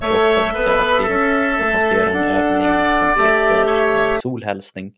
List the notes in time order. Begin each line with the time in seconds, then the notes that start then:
0.00 A3 A4 C#5 E5
0.54 B3 B4
1.02 A4
1.08 C#4
1.58 A3
2.11 D4 F#5
2.64 D5
3.15 A3 G4 E5
3.66 C#5